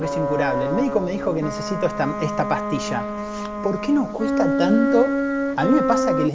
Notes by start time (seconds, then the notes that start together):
0.00 C#3
1.40 G#3
4.17 C#4
5.59 C4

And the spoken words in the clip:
que es incurable, el médico me dijo que necesito esta, esta pastilla. ¿Por qué nos cuesta tanto? A mí me pasa que les